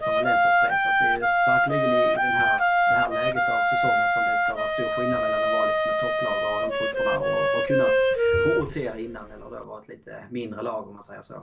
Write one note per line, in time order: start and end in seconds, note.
0.00 0.23 D#5
0.23 0.69 F5
0.69 1.17 G5
1.21 1.68 F5
1.68 2.16 D#5
2.16 2.59 G5
2.59 3.07 F5
3.09 3.33 D#5
3.34 4.54 F5
4.54 6.69 D#5
6.69 6.93 C#5
6.93 7.17 C5
7.19 7.67 C#5
7.68 8.16 C5
8.16 8.64 A#4